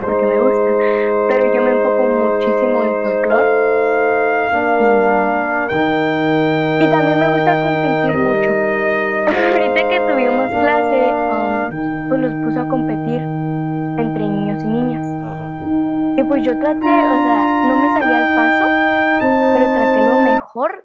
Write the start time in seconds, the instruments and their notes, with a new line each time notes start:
0.00 tuba G#3, trombone D#4, horn C5, trumpet C5
3.29 tuba A3, trumpet F5
4.49 tuba A#3, trombone D4, horn A#4
5.68 tuba D#3, trombone D#4, trumpet G5
8.08 tuba G3, trumpet D#5
9.28 tuba G#3, horn C5, trumpet F5
10.50 tuba A#3, trombone D4, horn A#4
11.69 tuba D#3, trombone D#4, trumpet G5
15.62 tuba D#4
16.80 tuba D4, trombone F4, trumpet A#5
17.99 tuba D#4, trombone D#4, trumpet G5
19.20 tuba C4, horn C5, trumpet A5